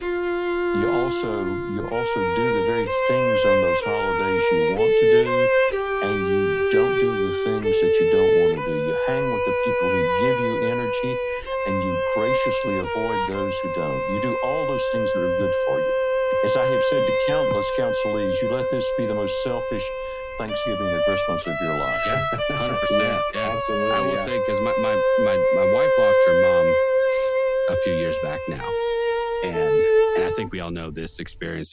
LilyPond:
\new Staff \with { instrumentName = "violin" } { \time 4/4 \tempo 4 = 63 f'2 ais'4 c''4 | ais'4 a'8 c''8 g'2 | a'4 b'2. | c''4. ais'8 c''2~ |
c''1~ | c''4. d''4 e''4 d''8~ | d''8 cis''4 c''2~ c''8~ | c''2 ais'4 a'4 | }